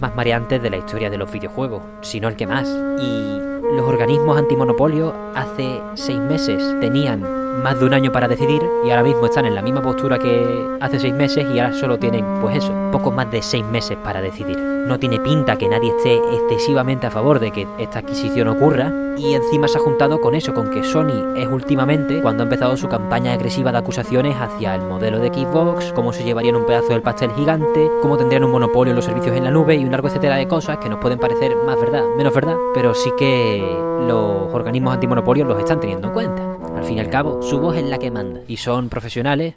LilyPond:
\new Staff \with { instrumentName = "bassoon" } { \time 4/4 \tempo 4 = 50 gis2 cis'4 ais4 | gis4 cis'4 c'4 ais4 | c'4 cis'4 g4 gis4 | cis'8 c'8 ais4 gis4 cis'4 |
ais4 c'4 cis'4 fis4 | gis8 fis8 f4 ais8 gis8 ais4 | f4 fis8 gis8 ais4 b4 | e4 fis8 e8 fis8 e,8 b,4 | }